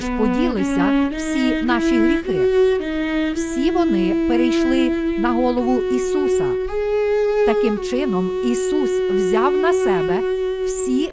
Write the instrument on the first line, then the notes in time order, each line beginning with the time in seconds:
viola
0.00 B3
0.57 C#4
1.11 D#4
1.67 E4
2.25 F#4
2.79 D#4
3.34 E4
5.57 F#4
6.68 G#4
7.76 F#4